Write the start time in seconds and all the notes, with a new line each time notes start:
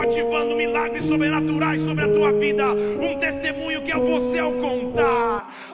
0.00 A#3
1.00 D#3
1.99 G#3
2.95 C#4
3.94 B3
4.94 A#3